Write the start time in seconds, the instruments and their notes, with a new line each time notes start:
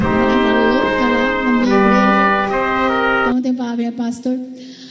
0.00 double bass C4, saxophone D#4, trumpet G4, oboe C5
0.83 double bass G#3, trumpet C5
1.65 double bass G3, saxophone G4, trumpet B4, oboe D5
2.49 double bass C4, trumpet C5, oboe D#5
2.89 trumpet A#4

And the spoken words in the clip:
Vai falar essa louca lá na minha igreja. Então tem palavra, pastor.